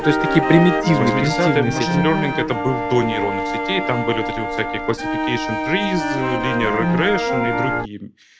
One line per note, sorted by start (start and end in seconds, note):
0.00 0.21 D#4
0.00 1.25 D#4
0.00 0.84 G4
0.00 0.41 A#4
0.22 0.43 C#4
0.41 0.62 C4
0.41 0.82 D#5
0.62 0.82 A#3
0.82 1.24 G#3
0.82 1.26 C5
0.82 1.62 F5
1.25 1.67 A#3
1.25 1.67 D4
1.25 6.21 A#4
1.62 2.49 D#4
1.62 2.44 G5
1.68 1.85 D#3
1.85 2.06 F3
2.09 2.29 G3
2.29 2.49 D#3
2.48 4.99 A#3
2.48 4.97 D4
2.48 4.96 F5
4.97 7.25 D#4
4.97 5.99 D#4
4.97 6.62 G5
5.99 6.19 D4
6.20 6.41 C4
6.20 6.83 C5
6.41 6.61 A#3
6.63 6.80 G#3
6.63 6.82 F5
6.80 7.00 F3
6.80 7.04 G#4
6.80 6.92 G5
6.96 7.02 G#5
7.02 7.45 A#3
7.02 7.66 A#4
7.02 7.85 F5
7.25 7.45 C4
7.46 7.85 A#2
7.46 7.85 D4
7.67 7.85 G#4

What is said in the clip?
то есть такие примитивные, 80-е примитивные сети. learning это был до нейронных сетей, там были вот эти вот всякие classification trees, linear regression и другие